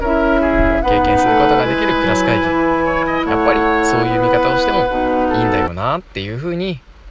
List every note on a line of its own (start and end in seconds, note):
0.00 0.81 C#4
0.00 0.83 E4
0.00 0.40 A#4
0.00 0.82 E5
0.40 0.81 G#4
0.82 1.23 B3
0.82 1.63 D#4
0.82 2.84 B4
0.82 1.59 F#5
1.23 1.64 A3
1.59 2.03 G#3
1.59 4.87 E4
1.59 3.22 G#5
2.03 2.41 F#3
2.41 3.22 E3
2.84 3.05 C#5
3.06 3.26 D#5
3.24 4.05 A3
3.24 4.06 C#5
3.24 5.68 F#5
4.06 4.89 B3
4.06 5.27 B4
4.89 5.68 B2
4.89 5.68 D#4
5.28 5.68 A4